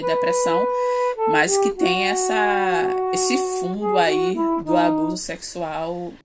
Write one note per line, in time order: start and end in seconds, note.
0.00 1.14 B4
1.14 1.43 A4
1.43 1.72 G4
1.73 3.75 F#4
3.77 4.04 G#4
4.04 4.33 F#4
4.33 4.62 E4
4.63 5.20 D#4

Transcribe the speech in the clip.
e depressão, mas que tem essa esse fundo aí do abuso sexual